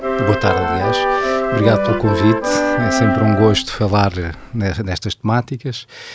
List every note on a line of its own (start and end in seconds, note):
0.00 0.41 C4
0.00 0.39 G4
0.00 0.82 C5
0.00 0.40 E5
0.39 0.59 B3
0.39 0.79 A4
0.39 0.79 F#5
0.59 0.78 A3
0.78 1.18 B3
0.78 1.81 G4
0.78 1.41 D5
0.78 1.20 G5
1.20 1.61 C4
1.20 1.59 E5
1.41 1.61 C5
1.59 2.01 G3
1.59 2.02 B4
1.59 1.99 D5
1.84 2.02 F4
2.02 2.39 A3
2.02 2.42 E4
2.02 2.40 A4
2.02 2.42 C5
2.39 2.79 B3
2.39 2.83 D4
2.39 3.61 G4
2.39 2.79 D5
2.79 3.60 C4
2.79 3.59 E5
2.85 3.65 C4